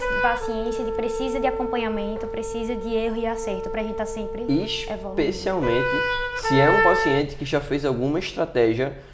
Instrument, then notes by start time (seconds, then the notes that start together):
oboe
0.00 B4
0.40 A4
5.61 B4
6.43 A4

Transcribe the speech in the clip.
paciência, de precisa de acompanhamento, precisa de erro e acerto para a gente estar tá sempre Especialmente evoluindo. se é um paciente que já fez alguma estratégia